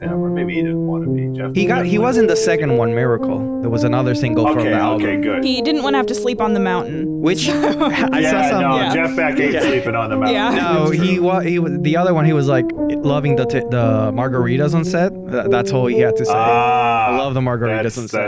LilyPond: \new Staff \with { instrumentName = "tuba" } { \time 4/4 \tempo 4 = 113 f4 e4 c4 f4 | a4 ais4 c'4 d'4 | dis'4. d'8 c'8 ais8 gis4 | ais4 dis4 d'4 c'4~ |
c'2 cis'4 c'4 | f2. f'8 e'8 | d'8 c'8 ais4 c'4 f4 | fis4 g4 a4 ais4 | }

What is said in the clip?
him, or maybe he didn't want to be. Jeff. He got Jeff he was wanted in the to be. second one, Miracle. There was another single from the album. okay, good. He didn't want to have to sleep on the mountain. Which I yeah, saw some. no, Yeah. Jeff Beck ain't Yeah. sleeping on the mountain. Yeah. No, That's he was he was the other one. He was like loving the t- the margaritas on set. That's all he had to say. Ah, I love the margaritas that's, on set.